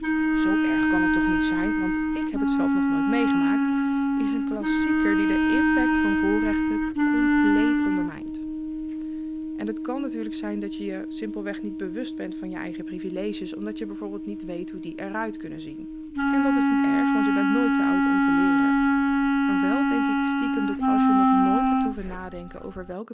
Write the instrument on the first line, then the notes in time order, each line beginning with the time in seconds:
clarinet
0.00 D#4
2.31 C#4
4.60 D#4
6.95 D4
8.09 D#4
16.15 C#4
20.78 C4